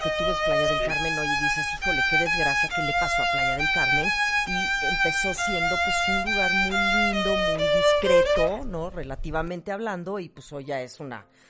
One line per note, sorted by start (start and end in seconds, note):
0.00 0.89 D#5
0.89 1.78 G#5
1.81 2.25 G5
2.25 2.69 G#5
2.70 3.58 F5
3.58 4.03 G5
4.03 4.46 G#5
4.46 5.35 G5
5.37 6.25 F5
6.25 6.70 G5
6.71 7.13 F5
7.13 7.57 D#5
7.58 8.03 D5
8.04 8.25 C5
8.25 8.36 D5
8.36 8.47 D#5